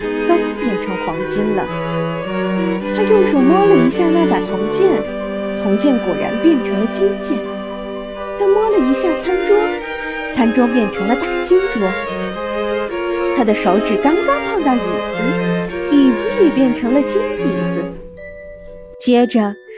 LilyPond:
<<
  \new Staff \with { instrumentName = "violin" } { \time 4/4 \tempo 4 = 107 gis'4 b'2 cis''4~ | cis''4 b'4 cis''4 d''4~ | d''1~ | d''2.~ d''8 dis''8~ |
dis''8 f''4 g''4 gis''4 f''8~ | f''8 fis''8 f''8 dis''4. cis''4 | dis''4 f''4 dis''4 f''8 dis''8 | cis''2 c''4 cis''4 | }
  \new Staff \with { instrumentName = "violin" } { \time 4/4 dis'4 gis'8 ais'8 b'2 | ais'4 b'8 a'8 g'4 a'4 | fis'4 g'2.~ | g'2~ g'8 b'4 c''8~ |
c''8 ais'2 gis'4.~ | gis'8 cis''4. c''4 ais'4 | gis'4. ais'8 c''2 | ais'2 gis'2 | }
  \new Staff \with { instrumentName = "viola" } { \time 4/4 b4 dis'4 fis'4 gis'4 | fis'8 e'8 d'4 e'4 d'4 | a4 b2.~ | b2~ b8 g'4.~ |
g'8 f'4 dis'2 cis'8 | f'8 ais'4. gis'4 f'4 | dis'4 f'8 g'8 gis'4 a'4 | f'4 dis'2 cis'4 | }
  \new Staff \with { instrumentName = "cello" } { \time 4/4 gis2 dis4 e4 | fis4 g4 fis8 e8 fis4 | d4 g2.~ | g2.~ g8 c'8~ |
c'8 d'4 dis'4 c'4 cis'8 | c'8 ais8 gis8 fis8 gis4 ais4 | c'4 cis'4 gis4 f4 | ais8 gis8 g8 dis8 gis4 f4 | }
>>